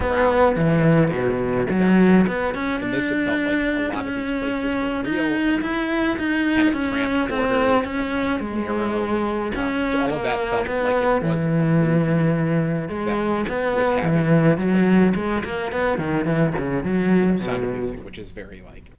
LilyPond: \new Staff \with { instrumentName = "cello" } { \time 4/4 \tempo 4 = 107 b4 e4 b,4 fis4 | b8 cis'8 d'2 cis'4~ | cis'4 dis'4 e'4 dis'4 | cis'4 c'4 cis'4 gis4~ |
gis4 cis'4 ais4 b4 | e2. gis4 | b4 e4 fis4 gis8 ais8 | b8 dis8 e8 cis8 fis4 b,4 | }